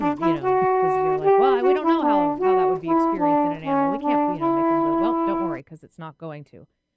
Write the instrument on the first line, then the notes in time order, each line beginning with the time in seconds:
saxophone
0.00 D4
0.18 E4
0.40 F#4
1.21 G4
1.59 F#4
1.80 E4
2.00 D4
2.38 F#4
2.84 E4
3.17 D4
3.61 C#4
4.00 D4
4.37 E4